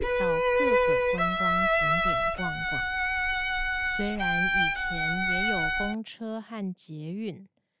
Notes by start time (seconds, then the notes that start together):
0.02 B4
1.17 E5
2.37 F#5
4.19 G5
4.75 F#5